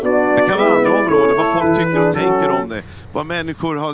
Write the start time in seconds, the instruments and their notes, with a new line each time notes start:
0.00 tuba B3, horn D4, saxophone F#4, trumpet D5
0.52 tuba G#3, horn B3, saxophone E4, trumpet E5
0.84 trumpet D5
1.08 tuba A3, horn C#4, trumpet C#5
1.34 horn E4, saxophone A4
1.60 tuba E3, trumpet B4
1.90 horn D4, saxophone G#4
2.14 tuba F#3, horn C#4, saxophone F#4, trumpet A4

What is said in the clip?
Det kan vara andra områden, vad folk tycker och tänker om dig, vad människor har